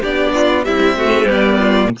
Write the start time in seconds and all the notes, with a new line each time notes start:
0.00 B3 D4 G4 D5
0.33 F4
0.64 G3 C4 E4 E5
0.96 A3 F#4
1.24 G3 B3 G4
1.31 D5
1.59 F4